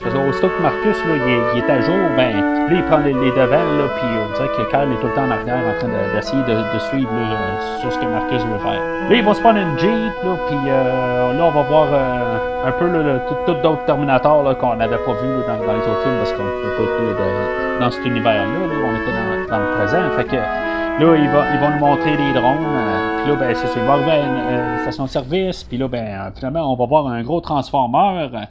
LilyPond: <<
  \new Staff \with { instrumentName = "flute" } { \time 4/4 \tempo 4 = 77 cis''4. d''8 e''4 fis''4 | d''4 e''8 d''8 cis''4 b'4 | e''4 fis''2 gis''4~ | gis''4 fis''2.~ |
fis''2. dis''4 | e''4 dis''2 cis''4~ | cis''4 dis''4 e''4 fis''4 | gis''4 fis''2. | }
  \new Staff \with { instrumentName = "oboe" } { \time 4/4 a'1 | b'2~ b'8 a'8 gis'8 a'8 | b'4 cis''4 b'2~ | b'1~ |
b'1 | cis''4 b'4 a'4 gis'4 | a'4 fis'4 gis'4 a'4 | gis'4 cis''4 b'4. a'8 | }
  \new Staff \with { instrumentName = "clarinet" } { \time 4/4 fis'2 e'4 d'8 e'8 | fis'4 e'2.~ | e'2 dis'4 e'4~ | e'4 dis'2.~ |
dis'2. gis'4 | fis'2.~ fis'8 e'8~ | e'8 fis'8 dis'8 fis'8 b8 e'4 dis'8 | e'2. dis'4 | }
  \new Staff \with { instrumentName = "bassoon" } { \time 4/4 fis8 gis8 a8 b8 cis'4 d'8 cis'8 | b8 a8 gis4 a4 e8 fis8 | gis4 a4 b4 e8 fis8 | gis8 e8 b2.~ |
b1 | ais4 b8 ais8 b8 c'8 cis'4 | a8 fis8 b8 a8 gis4 fis4 | e4 a4 b4 b,4 | }
>>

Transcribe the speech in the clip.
Parce qu'aussitôt que Marcus là, il, est, à jour, ben là, il prend les, devants, là, puis on dirait que Kyle est tout le temps en arrière en train d'essayer de, suivre là, sur ce que Marcus veut faire. Là, ils vont se prendre une Jeep, là, puis euh, là, on va voir euh, un peu là, tout, d'autres Terminators qu'on n'avait pas vu dans, les autres films parce qu'on ne pouvait pas être dans cet univers-là. Là, on était dans, le présent. Fait que là, ils, vont, ils vont nous montrer des drones. Euh, puis là, ben, c'est. Ils vont arriver à une, station de service. Puis là, ben, finalement, on va voir un gros transformeur.